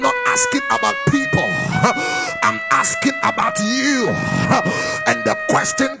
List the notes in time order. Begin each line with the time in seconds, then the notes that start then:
0.00 B4
0.56 C#5
1.11 D#5
1.71 F#5
2.27 E5
3.42 D#5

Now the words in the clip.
not asking about people, I'm asking about you. And the question